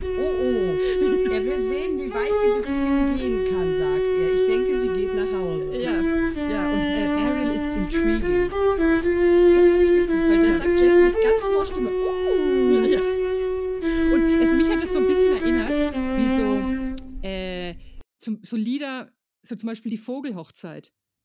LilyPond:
\new Staff \with { instrumentName = "viola" } { \time 4/4 \tempo 4 = 113 fis'1 | gis'4 cis'4 fis'2~ | fis'2. e'4 | d'2. e'8 f'8 |
g'8 e'8 f'2 e'4 | f'4 a'8 g'8 fis'2~ | fis'2 e'2 | fis'4 e'8 d'8 c'2 | }